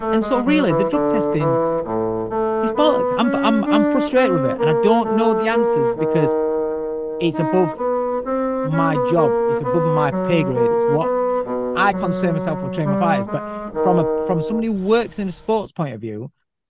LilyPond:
\new Staff \with { instrumentName = "bassoon" } { \time 4/4 \tempo 4 = 131 a8 gis8 fis8 e8 d4 e4 | a,4 a4 b4 cis'4 | d'4 c'4 ais4 a4 | ais4 dis2. |
dis'4 b4 c'4 cis'8 b8 | ais4 b4 fis4 ais4 | b4 b,4 fis2 | g4 gis4 dis2 | }